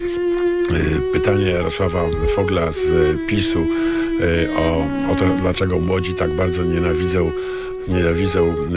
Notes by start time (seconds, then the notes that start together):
0.00 F4
0.79 F#4
1.60 G#4
2.75 F#4
3.14 E4
4.34 D#4
4.72 C#4
5.53 F#4
7.91 G#4